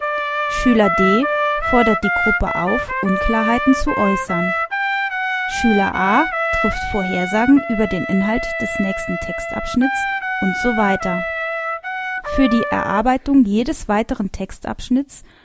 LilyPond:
\new Staff \with { instrumentName = "trumpet" } { \time 4/4 \tempo 4 = 147 d''2 e''4 d''4 | e''4 f''4 e''8 d''8 c''8 d''8~ | d''4. c''4 e''4 g''8~ | g''8 fis''4 g''4 fis''4 e''8~ |
e''8 fis''2 e''4.~ | e''1 | g''4 fis''2 e''4~ | e''4 fis''4 d''2 | }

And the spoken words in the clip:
Schüler D fordert die Gruppe auf, Unklarheiten zu äußern. Schüler A trifft Vorhersagen über den Inhalt des nächsten Textabschnitts und so weiter. Für die Erarbeitung jedes weiteren Textabschnitts